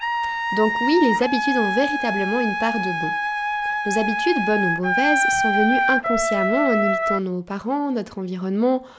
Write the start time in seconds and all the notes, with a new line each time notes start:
0.00 A#5
1.21 G#5
4.82 G5
6.03 E5